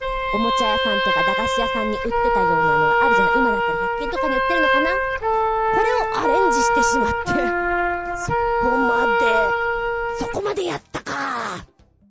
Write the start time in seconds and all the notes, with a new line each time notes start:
0.00 C5
2.09 A#4
4.14 C5
5.21 A4
6.22 A#4
7.25 F4
8.29 A#4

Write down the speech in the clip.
おもちゃ屋さんとか駄菓子屋さんに売ってたようなのがあるじゃない？今だったら100均とかに売ってるのかな？これをアレンジしてしまって、そこまで、そこまでやったか